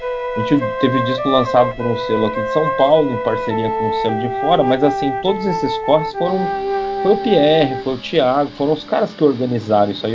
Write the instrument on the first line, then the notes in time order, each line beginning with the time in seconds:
flute
0.00 B4
0.60 C5
1.17 D5
1.44 C5
1.78 B4
2.34 C5
2.93 B4
3.50 A4
4.08 G4
5.25 A4
6.13 G4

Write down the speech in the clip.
a gente teve disco lançado por um selo aqui de São Paulo, em parceria com um selo de fora, mas assim, todos esses corres foram. Foi o Pierre, foi o Thiago, foram os caras que organizaram isso aí.